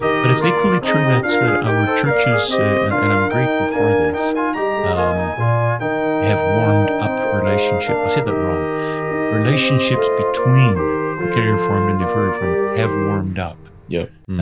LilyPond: <<
  \new Staff \with { instrumentName = "trumpet" } { \time 4/4 \tempo 4 = 145 dis''4 d''4 dis''4 f''4 | g''4 f''4 dis''4 f''4 | g''4 gis''4 g''8 gis''8 ais''4 | gis''2 g''2~ |
g''2 f''2 | dis''1~ | dis''4 d''4 c''2~ | c''4 d''2 c''4 | }
  \new Staff \with { instrumentName = "horn" } { \time 4/4 ais'2 gis'8 g'8 f'4 | ais'8 c''8 d''4 c''4 ais'4~ | ais'2. dis''4~ | dis''4 d''4 ais'2~ |
ais'4 c''2 ais'4~ | ais'2. c''4~ | c''4. ais'4. a'4~ | a'4 ais'2. | }
  \new Staff \with { instrumentName = "trombone" } { \time 4/4 g'4 f'4 dis'4 ais'8 gis'8 | g'8 a'8 ais'8 gis'8 g'4 f'4 | dis'4 ais4 dis'8 f'8 g'4 | f'8 dis'8 f'4 dis'2~ |
dis'2. d'4 | g'1 | f'2 g'4 f'4~ | f'2 g'2 | }
  \new Staff \with { instrumentName = "tuba" } { \time 4/4 dis4 ais4 c'4 d'4 | dis'4 ais4 c'4 d'4 | dis'4 d'4 dis'4 g8 gis8 | ais4 ais,4 dis2 |
dis'8 d'8 c'8 ais8 gis4 ais4 | dis2 dis'4 c'4 | a4 ais4 dis4 f4~ | f4 ais4 g4 dis4 | }
>>